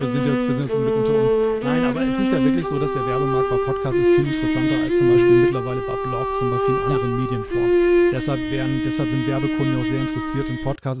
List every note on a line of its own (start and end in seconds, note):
0.00 0.63 B3
0.68 1.61 A3
1.61 1.94 B3
1.95 2.61 C4
2.61 3.91 G4
3.91 4.24 F4
4.24 4.89 D#4
4.89 5.52 F4
5.52 7.48 G4
7.50 8.14 F4
8.14 10.75 D#4